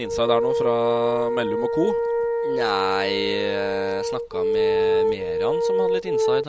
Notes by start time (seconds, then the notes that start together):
0.00 A#4
4.31 A4
5.17 A#4
6.04 A4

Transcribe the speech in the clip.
en inside der nå fra Mellum og co.? Nei, jeg snakka med Meran, som hadde litt inside.